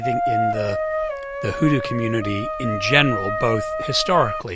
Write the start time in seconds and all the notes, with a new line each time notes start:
0.00 F5
0.54 D#5
1.09 C#5
2.19 D#5